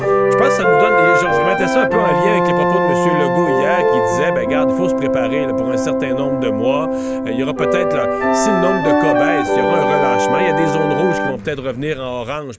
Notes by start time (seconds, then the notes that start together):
0.00 G3 G4 B4 D5
0.61 A3 F4 C5 F5
1.25 A#3 D5 G5
1.57 C4 E4 C5
1.90 F3 F4 A5
3.45 G3
3.78 A3
4.09 F3
4.40 C4 E4 G5
7.56 B3 G4 D5
8.19 C4 E5 A5
8.82 D4 F#4 D5
9.14 G5
9.45 G3 D4 B4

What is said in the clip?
Je pense que ça nous donne. Je, remettais ça un peu en lien avec les propos de M. Legault hier, qui disait ben, garde, il faut se préparer pour un certain nombre de mois. Euh, il y aura peut-être, si le nombre de cas baisse, il y aura un relâchement. Il y a des zones rouges qui vont peut-être revenir en orange.